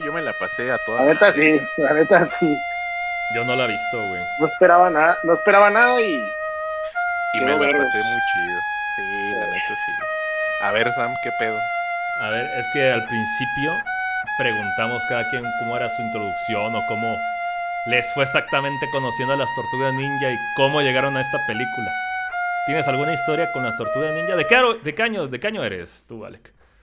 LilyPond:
\new Staff \with { instrumentName = "trumpet" } { \time 4/4 \tempo 4 = 78 dis''2. f''4~ | f''2 dis''2~ | dis''4 f''4 g''4 gis''4~ | gis''4 dis''4 f''2 |
fis''4 gis''4 fis''8 gis''8 fis''4 | f''1 | ais''2 gis''2 | fis''4 f''2 dis''4 | }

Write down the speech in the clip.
Yo me la pasé a toda La neta madre. sí, la neta sí. yo no la he visto, güey. No esperaba nada, no esperaba nada y Y Quedó me la pasé muy chido. Sí, la neta sí. A ver, Sam, ¿qué pedo? A ver, es que al principio preguntamos cada quien cómo era su introducción o cómo les fue exactamente conociendo a las tortugas ninja y cómo llegaron a esta película. ¿Tienes alguna historia con las tortugas ninja? ¿De qué, de qué de qué año eres tú, Alec?